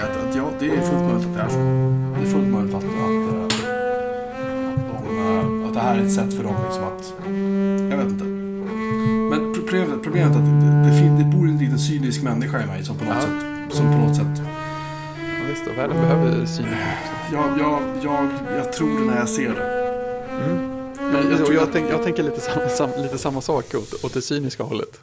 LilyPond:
\new Staff \with { instrumentName = "double bass" } { \time 4/4 \tempo 4 = 83 c'4 f4 c4 g4 | a4 b4 c'4 a4 | g4 fis4 g2 | a2 d2~ |
d2 d'4 d4 | dis'4 e'4 e4 e'8 dis'8 | cis'8 c'8 cis'8 b8 a4 b4 | c'4 cis'4 ais4 b4 | }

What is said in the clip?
Att, att ja, det är fullt möjligt att det är så. Det är fullt möjligt att, att, eh, att, de, eh, att det här är ett sätt för dem liksom att... Jag vet inte. Men problemet, problemet är att det, det, det bor en liten cynisk människa i mig som på något Ja. sätt... Som på något sätt Ja, visst, och världen behöver synen. jag, jag, jag, jag tror det när jag ser det. Mm. Jag- Ja, jag jag, jag, tänk, jag tänker lite, sam, sam, lite samma sak åt, åt det cyniska hållet.